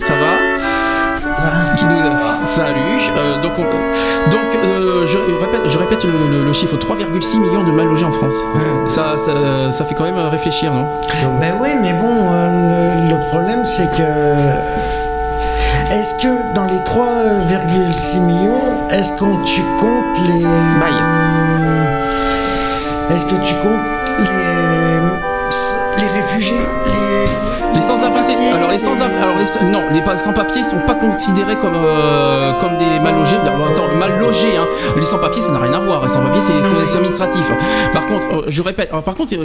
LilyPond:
<<
  \new Staff \with { instrumentName = "flute" } { \time 4/4 \tempo 4 = 50 e''4 fis''4 e''2 | d''2 cis''2 | fis''1~ | fis''1 |
a''4 g''2 fis''4~ | fis''4 g''4 dis''4 f''4 | g''2. f''4 | dis''4 d''2 c''4 | }
  \new Staff \with { instrumentName = "oboe" } { \time 4/4 a'8 g'8 fis'4 b'4 cis''4 | b'2 a'2~ | a'1~ | a'1~ |
a'4 d''4 e''4 d''4~ | d''2 c''4 ais'4~ | ais'2 c''2~ | c''2 b'4 g'4 | }
  \new Staff \with { instrumentName = "clarinet" } { \time 4/4 fis'8 e'8 d'2 cis'4 | fis'4 e'2. | d'1~ | d'1 |
e'4 d'4 a'2~ | a'4 g'2 f'4 | dis'2. f'8 g'8 | gis'8 g'8 gis'8 f'8 d'8 g'16 f'16 dis'4 | }
  \new Staff \with { instrumentName = "bassoon" } { \time 4/4 cis'4 d'4 gis4 ais4 | b8 a8 gis4 a4 a,4 | d1~ | d2. d'4 |
cis'4 b4 cis'4 d'4 | c'4 b4 c'4 d'4 | dis'4. d'8 c'8 ais8 gis8 g8 | f8 dis8 f4 g4 c4 | }
>>